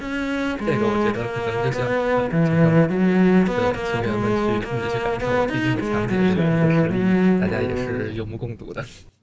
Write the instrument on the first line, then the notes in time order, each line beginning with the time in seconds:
cello
0.00 C#4
0.59 G#3
1.14 A#3
1.73 B3
2.31 E3
2.89 F#3
3.47 B3
3.74 A#3
4.05 G#3
4.63 A#3
5.20 B3
5.49 D#4
5.80 G#3
6.09 F#3
6.36 E3
6.89 F#3
7.50 B2